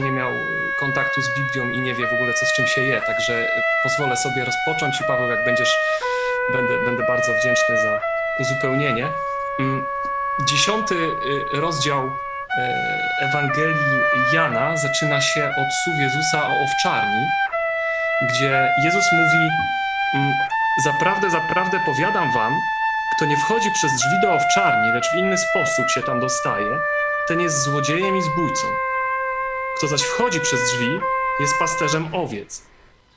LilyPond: \new Staff \with { instrumentName = "trumpet" } { \time 4/4 \tempo 4 = 60 cis''2 dis''4 e''4 | fis''4 dis''4 b'4 dis''4 | e''4 cis''2.~ | cis''8 fis''4 d''4 e''4 fis''8~ |
fis''8 g''4 e''4 f''4 g''8~ | g''8 a''2.~ a''8 | f''4 e''4 d''2 | c''2 b'4 c''4 | }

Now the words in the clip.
nie miał kontaktu z Biblią i nie wie w ogóle, co z czym się je. Także pozwolę sobie rozpocząć i Paweł, jak będziesz, będę, będę bardzo wdzięczny za uzupełnienie. Mm, dziesiąty rozdział E, Ewangelii Jana zaczyna się od słów Jezusa o owczarni, gdzie Jezus mówi: mm, Zaprawdę, zaprawdę powiadam wam, kto nie wchodzi przez drzwi do owczarni, lecz w inny sposób się tam dostaje, ten jest złodziejem i zbójcą. Kto zaś wchodzi przez drzwi, jest pasterzem owiec.